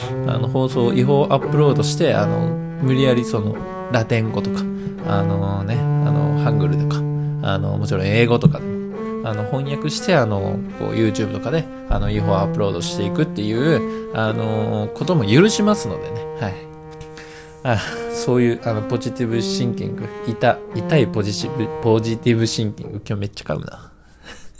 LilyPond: \new Staff \with { instrumentName = "double bass" } { \time 4/4 \tempo 4 = 84 c4 g4 d4 e4 | a4 fis4 g4 e4 | d1 | g8 a8 b8 a8 b8 g8 c'4~ |
c'4 e4 f4 a4 | ais4 dis2.~ | dis4 ais4 c'4 g4 | gis4 f4 dis2 | }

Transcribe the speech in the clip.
あの、放送を違法アップロードして、あの、無理やりその、ラテン語とか、あのね、あの、ハングルとか、あの、もちろん英語とかでも、あの、翻訳して、あの、こう、YouTube とかで、あの、違法アップロードしていくっていう、あの、ことも許しますのでね、はい。あそういう、あの、ポジティブシンキング、痛、痛いポジティブ、ポジティブシンキング、今日めっちゃ噛むな。